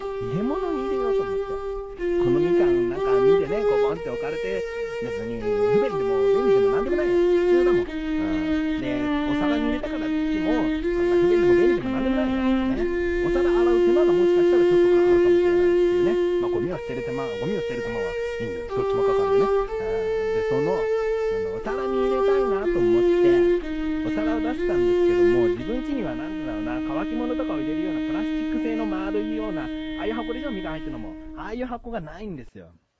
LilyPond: \new Staff \with { instrumentName = "viola" } { \time 4/4 \tempo 4 = 61 g'2 f'4 g'8 gis'8 | ais'4. gis'8 g'4 f'4 | dis'4 d'4 dis'4 f'4 | c'4 f'2.~ |
f'4 ais'2 g'4 | a'2 g'4 f'4 | dis'4 f'4 dis'2~ | dis'1 | }